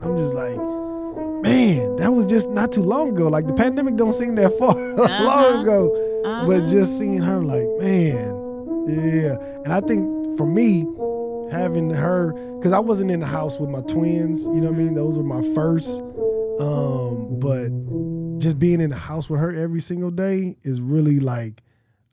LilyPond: \new Staff \with { instrumentName = "tuba" } { \time 4/4 \tempo 4 = 104 b4 e'4 dis'8 cis'8 b4~ | b2 c'4 b8 a8 | b4 c'8 b8 a4 b8 c'8~ | c'4 a4 b4 e'8 dis'8 |
cis'4 dis'4 e'4 ais4 | b2. cis'4 | dis'4 e'4. dis'8 cis'8 b8 | a4 b4 b,4 e4 | }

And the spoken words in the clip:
I'm just like, man, that was just not too long ago. Like the pandemic don't seem that far uh-huh. long ago. Uh-huh. But just seeing her like, man, yeah. And I think for me, having her, because I wasn't in the house with my twins, you know what I mean? Those were my first. Um, but just being in the house with her every single day is really like